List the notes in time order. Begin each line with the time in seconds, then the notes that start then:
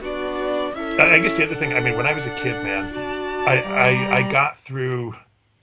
0.00 B3 D4 F#4 D5
0.73 C#4 E4 A4 E5
1.45 D4 F#5
2.90 F#4 D5 A5
3.62 G3 G4 A#5